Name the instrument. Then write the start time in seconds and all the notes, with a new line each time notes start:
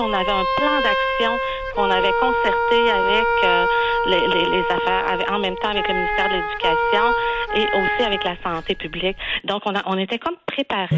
oboe
0.00 C5
1.74 A#4
5.72 G#4
6.61 A#4
7.47 G#4